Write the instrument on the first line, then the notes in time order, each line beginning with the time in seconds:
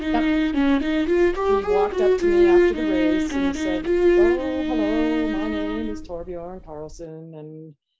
viola
0.00 D#4
0.53 C#4
0.80 D#4
1.06 F4
1.35 G4
1.63 G#4
1.92 F#4
2.20 F4
2.73 D#4
3.31 C#4
3.54 D#4
3.85 F4
4.38 D#4